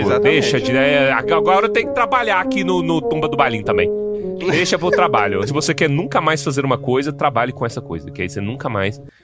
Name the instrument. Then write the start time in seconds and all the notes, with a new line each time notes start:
tuba
0.00 G#3
0.61 C4
1.20 G#3
1.82 C#4
2.42 C4
3.01 A#3
3.64 G#3
4.21 F#3
4.83 G#3
5.46 C#3